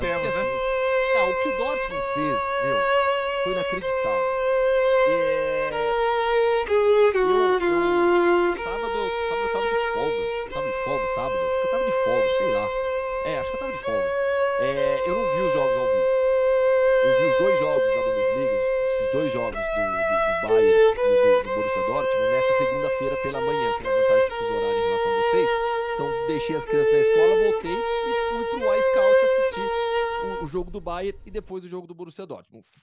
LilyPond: \new Staff \with { instrumentName = "violin" } { \time 4/4 \tempo 4 = 63 c''2 cis''2 | c''2 ais'4 gis'8 fis'8 | f'4 ais'2 c''4~ | c''2~ c''8 cis''4 c''8~ |
c''1~ | c''8 e''4 a'8 b'8 c''4.~ | c''8 ais'8 c''8 ais'2~ ais'8 | a'4 ais'4 c''4 ais'4 | }